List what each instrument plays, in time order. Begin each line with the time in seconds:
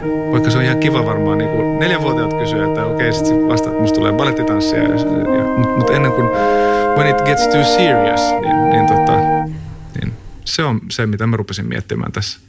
0.00 tuba D#3, horn D#4, flute A#4 G5
3.16 tuba D#4
4.73 tuba D4
5.25 tuba C4, flute C5
5.80 tuba A#3
6.30 tuba G#3, flute F5
7.35 tuba A#3, horn D4, flute A#4
8.42 tuba D#3, horn A#3, flute G5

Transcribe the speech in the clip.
vaikka se on ihan kiva varmaan niin kuin neljänvuotiaat kysyä, että okei, sitten vasta, että musta tulee balettitanssia. Ja, ja, Mutta mut ennen kuin, when it gets too serious, niin, niin, tota, niin se on se, mitä mä rupesin miettimään tässä.